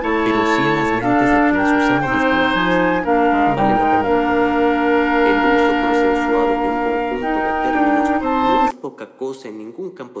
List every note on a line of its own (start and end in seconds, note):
0.00 1.01 A3
0.00 1.01 E4
0.00 1.03 C#5
0.00 1.01 A5
1.01 2.02 D4
1.01 2.06 D4
1.01 1.53 A4
1.01 1.51 F5
1.53 2.01 A#4
1.53 2.53 G5
2.01 2.54 C4
2.01 3.03 D#4
2.01 3.02 C5
2.53 3.04 F3
2.53 3.04 G#5
3.03 3.30 A#3
3.03 3.53 D4
3.03 8.20 A#4
3.03 3.55 F5
3.31 3.56 G#3
3.54 3.79 G3
3.54 4.03 D#4
3.54 4.03 G5
3.79 4.04 G#3
4.03 7.20 A#3
4.03 7.18 D4
4.03 7.18 F5
7.20 7.71 D#4
7.20 8.71 D#4
7.20 8.21 G5
7.72 8.21 D4
8.20 8.71 C4
8.20 8.71 C5
8.20 8.71 A5